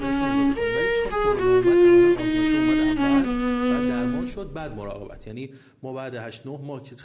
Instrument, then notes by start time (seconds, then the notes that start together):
viola
0.00 C#4
0.56 A#4
1.11 G#4
1.39 F#4
1.62 F4
2.18 D#4
2.96 C#4
3.24 B3